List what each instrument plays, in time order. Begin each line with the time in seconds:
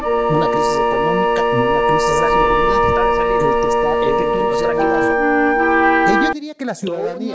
0.00 bassoon A#3, clarinet F4, oboe D5, flute A#5
4.75 clarinet E4, flute G5
5.16 clarinet D4
5.55 clarinet E4, oboe G4